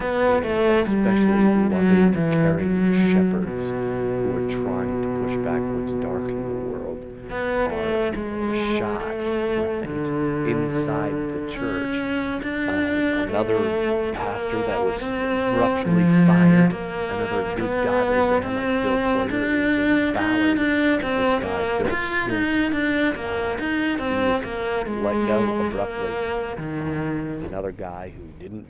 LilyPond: \new Staff \with { instrumentName = "cello" } { \time 4/4 \tempo 4 = 70 b8 a8 g4 fis8 e8 fis4 | b,1~ | b,8 b8 a8 gis4 a4 d8~ | d4. cis'4 d'4 a8~ |
a8 ais4 c'4 f4 ais8~ | ais8 b4 c'4 d'4 dis'8 | d'8 c'8 ais8 f'8 dis'8 d'8 ais8 dis'8 | c'8 ais8 gis4 ais4 dis4 | }